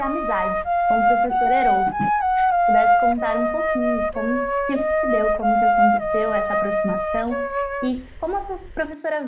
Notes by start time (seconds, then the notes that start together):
0.00 D#5
0.63 F5
1.27 F#5
1.91 G#5
2.21 F#5
2.51 F5
3.17 D#5
4.13 C#5
4.75 D#5
5.41 F5
5.99 D#5
7.29 C#5